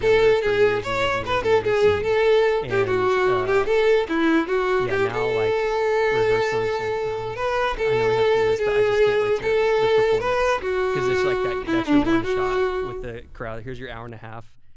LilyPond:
\new Staff \with { instrumentName = "violin" } { \time 4/4 \tempo 4 = 147 a'4 gis'4 cis''4 b'8 a'8 | gis'4 a'4. g'8 fis'4~ | fis'8 g'8 a'4 e'4 fis'4 | g'8 a'2.~ a'8~ |
a'2 b'4 a'4~ | a'4 gis'2 a'4~ | a'4 b'4 fis'2~ | fis'8 e'8 d'8 e'8 fis'2 | }